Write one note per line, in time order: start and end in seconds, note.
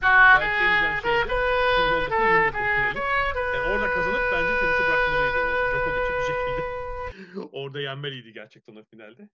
0.02 0.39 F#4
0.39 1.02 G#4
1.03 1.24 A#4
1.28 2.09 B4
2.09 2.51 A4
2.53 2.94 G#4
2.94 3.34 C#5
3.34 7.12 B4